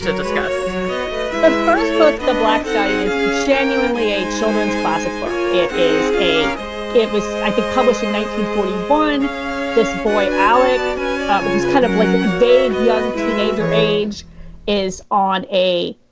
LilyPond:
<<
  \new Staff \with { instrumentName = "violin" } { \time 4/4 \tempo 4 = 137 cis''2 dis''4 e''4 | cis''4 dis''4 fis''4 f''4 | g''4 gis''2.~ | gis''4 fis''4 f''4 dis''4~ |
dis''1~ | dis''4 f''2 fis''8 gis''8 | a''4 gis''2 fis''4~ | fis''8 e''8 dis''4 e''4 cis''4 | }
  \new Staff \with { instrumentName = "violin" } { \time 4/4 ais'8 b'8 cis''4. b'4. | a'4 b'4 a'8 gis'4. | ais'4 c''2. | cis''4 gis'4. ais'8 c''4~ |
c''1~ | c''4 cis''2 b'4 | cis''8 d''8 b'8 d''8 cis''8 b'8 ais'4 | cis''4 b'2. | }
  \new Staff \with { instrumentName = "viola" } { \time 4/4 fis'2. e'4~ | e'4 d'4 dis'4 cis'4~ | cis'4 dis'2. | f'4 dis'4 f'8 g'8 gis'4~ |
gis'1~ | gis'2. fis'4~ | fis'2 f'4 cis'4 | fis'2 e'8 fis'8 gis'4 | }
  \new Staff \with { instrumentName = "cello" } { \time 4/4 fis8 gis8 ais8 fis8 b8 a8 gis4 | a4 b4 c'4 cis'4 | ais4 gis2. | ais4 c'4 cis'4 gis4~ |
gis1~ | gis4 cis'2 d'4 | cis'8 b8 cis'4 cis4 fis4 | ais4 b4 gis4 e4 | }
>>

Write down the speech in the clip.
to discuss. The first book, The Black Stallion, is genuinely a children's classic book. It is a, it was I think published in 1941. This boy Alec, um, who's kind of like vague young teenager age, is on a